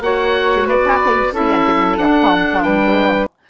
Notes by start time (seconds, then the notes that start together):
0.00 A#3 F#4 C#5 F#5
0.66 B3 B4 D5
1.31 C#4 E4 A4 E5
1.96 D4 F#5
2.62 G3 B4 G5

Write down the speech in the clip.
Je n'ai pas réussi à devenir pom-pom girl